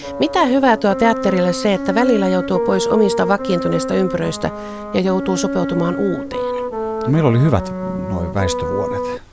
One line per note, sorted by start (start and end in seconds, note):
0.00 0.83 C#3
0.86 1.70 C4
1.71 2.51 C#4
2.51 3.34 A#3
3.36 4.20 C4
4.20 5.02 G#3
5.02 6.27 C#4
6.30 6.70 B3
6.70 7.11 A3
7.11 7.53 G#3
7.54 8.36 F#3
8.36 9.17 B3